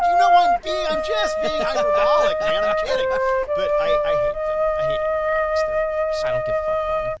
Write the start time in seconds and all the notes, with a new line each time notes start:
0.00 F5
0.63 D#5
1.74 D5
2.28 D#5
2.88 C5
3.46 D5
4.32 D#5